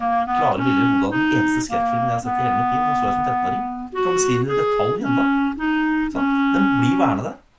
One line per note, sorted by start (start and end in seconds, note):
0.00 0.26 A#3
0.26 0.54 B3
0.56 1.09 C#4
1.09 1.64 D#4
1.68 2.22 A#3
2.22 3.89 B3
3.92 4.45 F#4
4.45 4.99 G#4
4.99 5.55 C#4
5.56 6.11 D#4
6.11 7.21 C#4